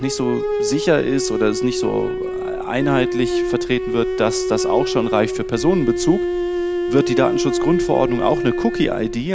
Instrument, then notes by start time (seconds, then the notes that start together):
viola
0.00 G#4
0.94 F#4
2.78 F4
3.69 F#4
5.50 F4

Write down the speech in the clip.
nicht so sicher ist oder es nicht so einheitlich vertreten wird, dass das auch schon reicht für Personenbezug, wird die Datenschutzgrundverordnung auch eine Cookie-ID,